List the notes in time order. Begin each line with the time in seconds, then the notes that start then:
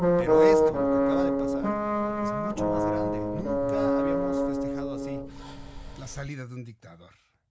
0.00 F3
0.26 D#3
0.71 C#3
1.62 G#3
2.56 G#2
3.43 C#3